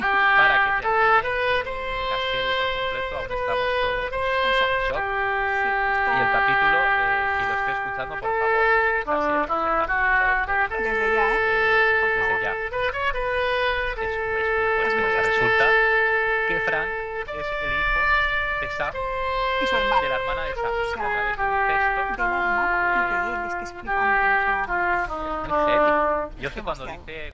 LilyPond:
\new Staff \with { instrumentName = "oboe" } { \time 4/4 \tempo 4 = 73 g'4 a'8 b'8 c''2 | b'4 c''4 g'2~ | g'2 a'4 d'8 e'8 | fis'8. g'16 a'2~ a'8 b'16 cis''16 |
b'4 a'2.~ | a'4 d''2 c''4~ | c''4 ais'8 gis'8 g'4 f'4~ | f'4 g'4 f'8 dis'8 d'4 | }